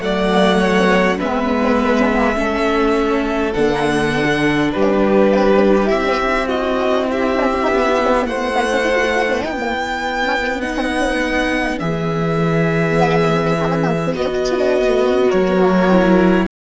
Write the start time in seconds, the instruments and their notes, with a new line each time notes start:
0.00 cello F#3, viola A3, violin D5 F#5
0.58 violin C#5
1.18 cello G#3, viola B3, violin B4 E5
2.35 cello A3, viola C#4, violin A4
3.53 cello D3, viola D4, violin F#5
4.72 cello G3, violin G4 B4
5.87 cello C4, viola E4, violin E5
6.48 violin F#4 D#5
7.11 violin G4 E5
7.67 cello B3
8.26 cello A3, violin C5 F#5
9.44 cello B3, violin B4 G5
10.61 viola D#4, violin F#5
11.79 cello E3, viola G#4, violin E5
14.13 cello B3, viola F#4, violin D#5
15.28 cello F#3, violin A#4 C#5
15.90 viola E4